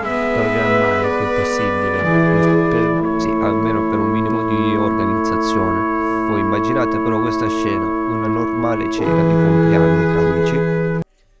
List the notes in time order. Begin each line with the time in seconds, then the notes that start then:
0.00 G#3 B3 B4 E5
1.03 D5
2.02 E3 E4 G#4
2.99 A3 A4 C#5
9.02 E3 G#4 B4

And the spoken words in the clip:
programmare il più possibile, giusto? Per Sì, almeno per un minimo di organizzazione. Voi immaginate però questa scena, una normale cena di compleanno tra amici,